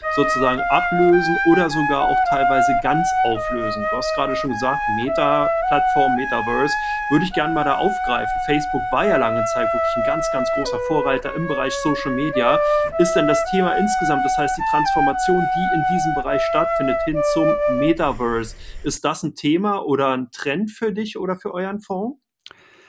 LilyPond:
\new Staff \with { instrumentName = "flute" } { \time 4/4 \tempo 4 = 107 dis''4 f''4 g''4 gis''8 fis''8 | f''4 fis''4 dis''2 | gis''4 e''4 fis''4 gis''4~ | gis''4 fis''2. |
e''2. b'4 | cis''2 d''4 e''4 | fis''2 a''8 g''8 fis''4~ | fis''4 e''4. d''4. | }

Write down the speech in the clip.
sozusagen ablösen oder sogar auch teilweise ganz auflösen. Du hast gerade schon gesagt, Meta-Plattform, Metaverse, würde ich gerne mal da aufgreifen. Facebook war ja lange Zeit wirklich ein ganz, ganz großer Vorreiter im Bereich Social Media. Ist denn das Thema insgesamt, das heißt die Transformation, die in diesem Bereich stattfindet, hin zum Metaverse, ist das ein Thema oder ein Trend für dich oder für euren Fonds?